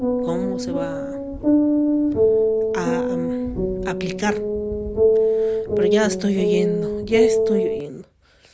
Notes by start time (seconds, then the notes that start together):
0.00 B3
0.70 C#4
1.43 D4
2.14 A3
2.84 B3
3.56 F#3
4.24 G#3
4.95 A3
5.69 G#3
6.02 F#3
6.36 G#3
7.12 A3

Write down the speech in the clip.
cómo se va a, a aplicar. Pero ya estoy oyendo, ya estoy oyendo.